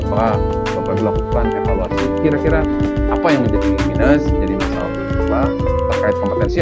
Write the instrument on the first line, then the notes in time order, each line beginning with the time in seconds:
bassoon
0.00 A3
1.88 D4
4.63 C#4
5.56 B3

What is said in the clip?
lupa Bapak Ibu lakukan evaluasi kira-kira apa yang menjadi minus, menjadi masalah terkait kompetensi